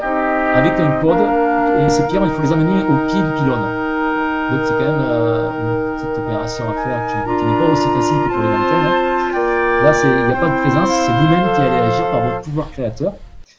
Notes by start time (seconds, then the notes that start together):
0.00 C4 D#4 G4 D#5
1.04 A#3 D4 A#4 F5
2.08 D#4 G5
4.15 D#3
6.23 D#4
6.74 G#5
7.25 D4 F4 A#5
8.29 C4 C5 A5
9.32 A#3 D5 G5
10.33 C4 E4 C5
10.87 F5
11.40 F3 A4